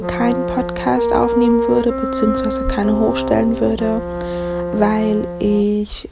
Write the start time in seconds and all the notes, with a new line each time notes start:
0.00 F3
0.94 A#3
1.86 C4
2.80 C3
3.77 F3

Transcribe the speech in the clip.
keinen Podcast aufnehmen würde, beziehungsweise keine hochstellen würde, weil ich